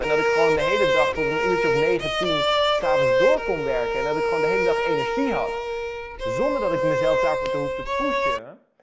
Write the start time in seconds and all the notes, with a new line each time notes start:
0.02 A#4
0.57 C5
1.14 A#4
1.99 D#5
2.24 D5
2.81 C5
3.36 A#4
6.19 C5
7.85 C#5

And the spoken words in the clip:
En dat ik gewoon de hele dag tot een uurtje of negen, tien s'avonds door kon werken. En dat ik gewoon de hele dag energie had. Zonder dat ik mezelf daarvoor te hoefde pushen.